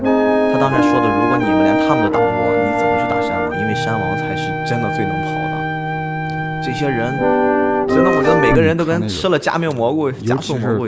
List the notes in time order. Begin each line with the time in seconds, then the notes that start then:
0.00 C4 D#4 G#4 G#5
0.71 D4 F4 A#4
1.39 D#4 G5
2.12 A#3 D4 F5
3.50 D#3 D#4 G5
7.17 B3 D4 G4
7.88 C4 D#5
8.23 A#3 D4 D5